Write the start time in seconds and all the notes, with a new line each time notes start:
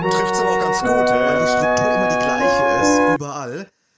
0.00 F#3 F#4 A#4 A#5
0.81 B3 D#5 F#5
1.62 G#5
2.39 C#4 F4 C#5
2.78 D4 B4